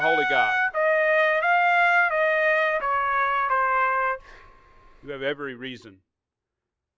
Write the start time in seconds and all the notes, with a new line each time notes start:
0.00 F#5
0.73 D#5
1.41 F5
2.10 D#5
2.80 C#5
3.49 C5